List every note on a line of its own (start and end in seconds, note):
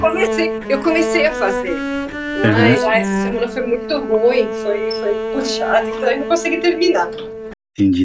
0.00 0.61 A3
0.63 0.84 G#3
0.84 1.26 A3
1.27 1.66 B3
1.66 2.08 C#4
2.11 2.52 D4
2.52 2.93 B3
2.93 3.32 G3
3.32 7.51 A3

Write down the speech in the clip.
comecei, eu comecei a fazer. Mas ah, essa semana foi muito ruim, foi, foi puxado, então eu não consegui terminar. Entendi.